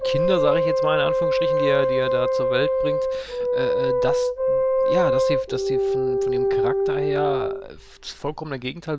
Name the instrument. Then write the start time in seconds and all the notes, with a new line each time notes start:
horn
0.00 C5
3.28 B4
4.36 C5
5.47 G4